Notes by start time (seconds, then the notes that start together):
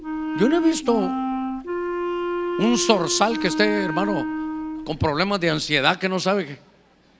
0.00 D#4
0.81 C4
1.64 F4
3.25 D#4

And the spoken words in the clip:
yo no he visto un zorzal que esté, hermano, con problemas de ansiedad que no sabe qué,